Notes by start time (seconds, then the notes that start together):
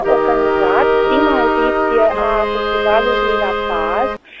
0.00 D#3 G4 A#4 D#5
1.08 D#4
2.09 G#3 G#4 C5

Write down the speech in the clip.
organizat prima ediție a festivalului La Paz,